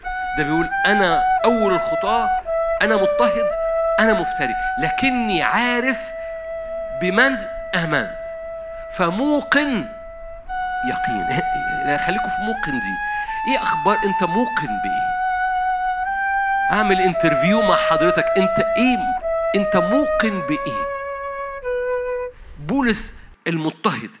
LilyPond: \new Staff \with { instrumentName = "flute" } { \time 4/4 \tempo 4 = 86 fis''4 g''8 fis''8 e''4 fis''8 e''8 | d''4 e''4 fis''2 | e''1~ | e''2. fis''4~ |
fis''2 gis''4 a''4~ | a''4 fis''2 g''4 | fis''8 e''8 dis''4 e''4 fis''8 e''8 | dis''4 cis''2 b'4 | }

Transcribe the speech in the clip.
ده بيقول أنا أول الخطاة أنا مضطهد أنا مفتري. لكني عارف بمن آمنت فموقن يقين. خليكم في موقن دي. إيه أخبار أنت موقن بإيه؟ اعمل انترفيو مع حضرتك. انت إيه؟ انت موقن بإيه؟ بولس المضطهد